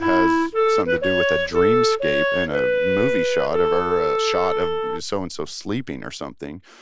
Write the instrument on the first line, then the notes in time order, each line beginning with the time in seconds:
clarinet
0.00 E4
0.52 A4
0.86 B4
1.01 C#5
1.51 A4
1.99 C#5
2.50 B4
3.51 A4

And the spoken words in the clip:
has something to do with a dreamscape in a movie shot of or a shot of so and so sleeping or something,